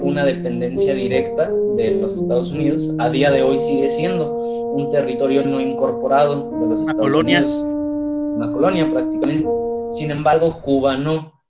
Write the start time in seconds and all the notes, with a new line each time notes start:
0.00 F3
0.75 G3
1.12 A#3
1.45 G#3
1.86 G3
2.16 F3
2.52 D#3
3.28 A#3
6.51 D#4
7.24 D4
8.69 D#4
9.43 A#3